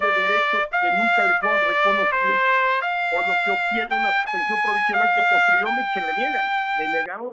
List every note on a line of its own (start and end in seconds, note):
0.00 0.69 D5
0.72 1.41 F5
1.41 2.12 D5
2.12 2.81 C5
2.81 3.87 F5
3.90 4.25 G5
4.26 4.93 G#5
4.93 5.64 F5
5.65 7.06 G5